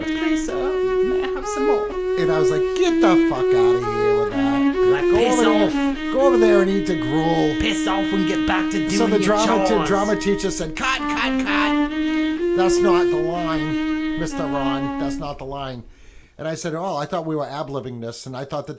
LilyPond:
\new Staff \with { instrumentName = "viola" } { \time 4/4 \tempo 4 = 126 dis'4 fis'2 gis'4 | fis'2 e'4 fis'4 | gis'4 cis'4 fis'8 f'8 dis'4 | cis'8 dis'8 f'4 dis'2~ |
dis'1~ | dis'2. d'8 c'8 | d'4 dis'4 f'2 | dis'2 cis'2 | }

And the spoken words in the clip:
it's please, sir. May I have some more? And I was like, "Get the fuck out of here with that! You're like, go "Piss over there, off." go over there and eat the gruel." Piss off and get back to doing so the your drama chores. drama teacher said, "Cut, cut, cut." That's not the line, Mister Ron. That's not the line. And I said, "Oh, I thought we were ab libbing this, and I thought that